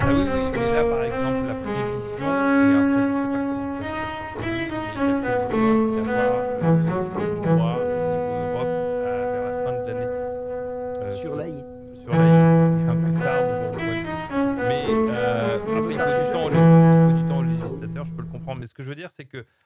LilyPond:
\new Staff \with { instrumentName = "double bass" } { \time 4/4 \tempo 4 = 109 cis'8 c'8 ais4 c'4 gis4 | cis'2. dis'4 | e'8 dis'8 cis'8 b8 a4 b4 | e8 fis8 gis8 e8 b2~ |
b1~ | b2 e2 | b4 e'8 dis'8 cis'8 b8 a8 b8 | gis8 a8 b4 e2 | }